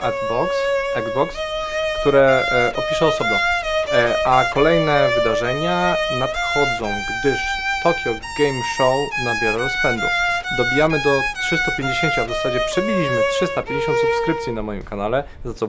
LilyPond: \new Staff \with { instrumentName = "violin" } { \time 4/4 \tempo 4 = 132 cis''2. dis''4~ | dis''4 f''4 dis''4 f''4 | dis''8 d''8 dis''8 f''8 d''2 | dis''2 f''4 g''4~ |
g''2 ais''2 | gis''4 fis''4 f''4 fis''4 | gis''4 fis''4 f''4 dis''4 | cis''2 ais'2 | }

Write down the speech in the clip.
at Box, Xbox, które e, opiszę osobno. E, a kolejne wydarzenia nadchodzą, gdyż Tokyo Game Show nabiera rozpędu. Dobijamy do 350, a w zasadzie przebiliśmy 350 subskrypcji na moim kanale, za co